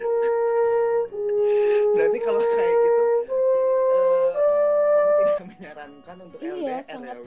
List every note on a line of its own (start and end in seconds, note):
0.00 1.07 A#4
1.12 2.17 G#4
2.17 3.24 A#4
3.28 4.34 C5
4.34 5.38 D5